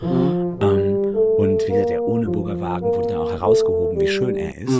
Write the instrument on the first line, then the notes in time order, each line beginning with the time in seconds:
tuba
0.02 F3
0.59 G3
1.13 A3
1.69 A#3
2.26 F3
2.81 A#3
3.44 A3
3.94 G3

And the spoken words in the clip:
Mhm. Ähm, und wie gesagt, der Ohneburger Wagen wurde da auch herausgehoben, wie schön er ist.